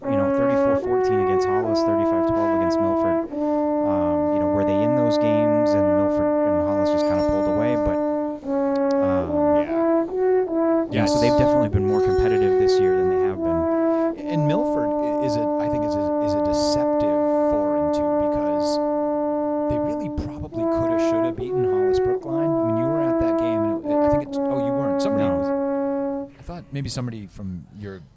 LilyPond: \new Staff \with { instrumentName = "horn" } { \time 4/4 \tempo 4 = 73 cis'4 fis'4 e'2 | d'1~ | d'2~ d'16 cis'4 d'8 e'16~ | e'16 fis'8 e'8 d'4 fis'4.~ fis'16~ |
fis'16 e'4 d'2~ d'8.~ | d'1~ | d'4 e'4 fis'4 e'4~ | e'4 d'8 cis'2~ cis'8 | }